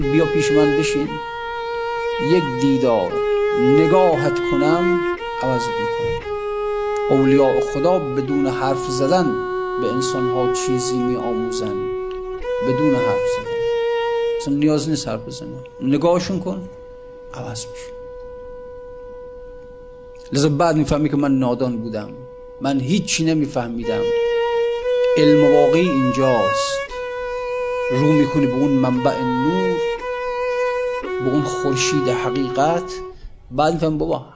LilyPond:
\new Staff \with { instrumentName = "violin" } { \time 4/4 \tempo 4 = 58 gis'4 ais'2 gis'4 | f'4 ais'4 gis'2 | fis'1 | b'4 ais'4 b'2~ |
b'1~ | b'2. ais'4 | b'4 cis''4 b'2 | ais'4 b'4 fis'2 | }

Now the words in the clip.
بیا پیش من بشین. یک دیدار نگاهت کنم عوضت می‌کنم. اولیاء خدا بدون حرف زدن به انسان ها چیزی می آموزن بدون حرف زدن. اصلا نیاز نیست حرف بزنن نگاهشون کن عوض میشه لذا بعد می‌فهمی که من نادان بودم. من هیچی نمیفهمیدم. علم واقعی اینجاست. رو می‌کنه به اون منبع نور به اون خورشید حقیقت. بعد میفهم بابا